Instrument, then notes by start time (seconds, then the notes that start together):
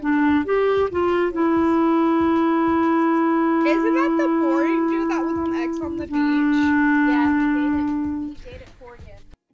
clarinet
0.00 D4
0.44 G4
0.91 F4
1.32 E4
6.08 D4